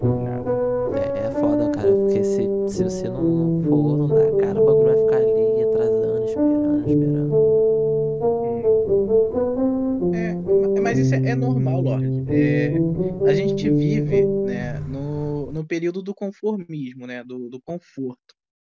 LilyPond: \new Staff \with { instrumentName = "tuba" } { \time 4/4 \tempo 4 = 132 b,4 b4 cis'4 d'4 | g2 fis4 e4 | d4 a8 g8 a2~ | a2 d'4 d4 |
a2 ais4 a8 g8 | a8 b8 c'4 f4 g4 | c2. d4 | e8 fis8 g4 d4 g4 | }